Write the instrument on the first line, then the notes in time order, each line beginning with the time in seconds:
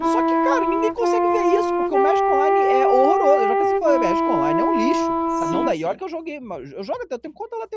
saxophone
0.00 E4
0.97 F4
1.90 G4
3.80 E4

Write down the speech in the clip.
Só que, cara, ninguém consegue ver isso, porque o Magic Online é horroroso. Eu já cansei de falar, Magic Online é um lixo. Sim, não daí, olha que eu joguei, eu jogo até, eu tenho conta lá até